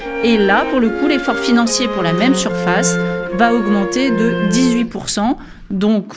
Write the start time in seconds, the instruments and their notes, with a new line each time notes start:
0.00 cello A#3, viola C#4, horn A#4, oboe G5
0.41 cello C4, viola D#4
0.79 cello C#4, horn G#4, oboe F5
0.86 viola F4
1.24 viola G4, horn A#4
1.62 cello G#3, viola G#4, horn C5, oboe D#5
2.05 cello F#3
2.42 cello F3, viola A4, oboe F5
3.26 cello A#3, viola F4, oboe C#5
3.66 horn A#4
4.04 cello F3, oboe C5
4.45 horn A4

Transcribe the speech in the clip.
Et là, pour le coup, l'effort financier pour la même surface va augmenter de 18%. Donc,